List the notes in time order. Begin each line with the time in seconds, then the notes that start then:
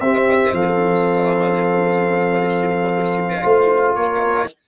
0.00 C4 G4 E5
0.52 F3 A4 F5
3.41 A3 F4 C5
3.95 A#3 A#4 C#5